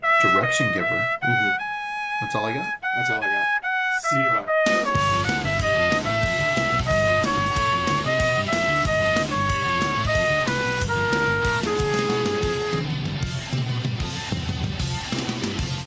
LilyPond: \new Staff \with { instrumentName = "trumpet" } { \time 4/4 \tempo 4 = 149 e''4 dis''4 e''4 fis''4 | gis''2. fis''4 | gis''4 fis''4 e''4 dis''4 | cis''4 fis''8 e''8 dis''4 e''4~ |
e''4 dis''4 cis''2 | dis''4 e''4 dis''4 cis''4~ | cis''4 dis''4 b'4 ais'4~ | ais'4 gis'2. | }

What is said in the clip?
direction giver. Mm-hmm. That's all I got. That's all I got. See you. Bye.